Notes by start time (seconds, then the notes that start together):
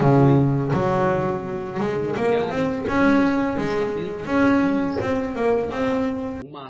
0.00 C#3
0.73 F#3
1.79 G#3
2.16 A#3
2.49 C4
2.88 C#4
3.57 G#3
4.25 C#4
5.00 C4
5.35 A#3
5.71 C4